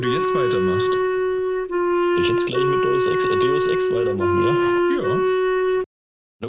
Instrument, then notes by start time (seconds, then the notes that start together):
clarinet
0.00 F#4
1.69 F4
2.50 F#4
4.17 F4
5.00 F#4